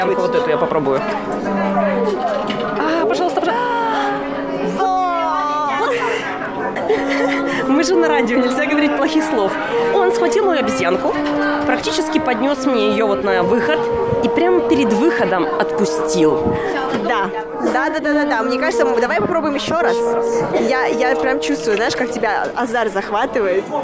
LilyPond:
\new Staff \with { instrumentName = "bassoon" } { \time 4/4 \tempo 4 = 85 b4 gis4 g4 gis4 | cis1~ | cis4.~ cis16 cis'4 c'8 ais8 c'16~ | c'16 d'8 dis'4 ais4 c'4 d'16~ |
d'8. dis'4 c'4 ais4~ ais16~ | ais4.~ ais16 dis2~ dis16~ | dis4 dis'8 d'8 c'8 ais8 gis4 | ais4 dis2. | }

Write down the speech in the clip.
Обезьянку вот эту я попробую. А, пожалуйста, пожалуйста. Мы же на радио, нельзя говорить плохих слов. Он схватил мою обезьянку, практически поднес мне ее вот на выход и прямо перед выходом отпустил. Да, да, да, да, да, да. Мне кажется, давай попробуем еще раз. Я, я прям чувствую, знаешь, как тебя азарт захватывает.